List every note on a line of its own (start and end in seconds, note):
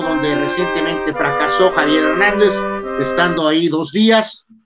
0.00 0.26 C4
0.00 0.29 D#4
0.00 1.12 C5
0.00 1.13 G5
0.26 0.54 D4
0.26 0.56 F4
0.56 1.10 D#4
0.56 1.13 G4
1.10 1.67 B3
1.10 1.42 G#4
1.10 1.71 D5
1.10 1.70 F5
1.42 3.38 G4
1.70 2.27 C4
1.70 2.24 C5
1.70 2.25 D#5
2.24 2.82 G3
2.24 2.81 B4
2.24 2.81 D5
2.82 3.38 C4
2.82 3.38 C5
2.82 3.38 D#5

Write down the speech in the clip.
Donde recientemente fracasó Javier Hernández, estando ahí dos días.